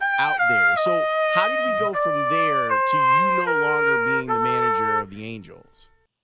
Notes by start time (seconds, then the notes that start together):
0.00 G5
0.39 F5
0.76 D#5
1.93 D5
2.69 C5
3.46 A#4
4.28 A4